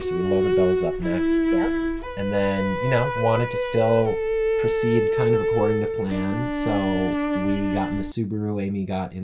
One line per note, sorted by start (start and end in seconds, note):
0.00 1.01 F#4
1.02 2.02 E4
2.02 4.05 B4
4.05 6.08 A4
6.09 8.12 D4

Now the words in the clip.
So we loaded those up next Yep. And then you know wanted to still proceed kind of according to plan so we got in the subaru amy got in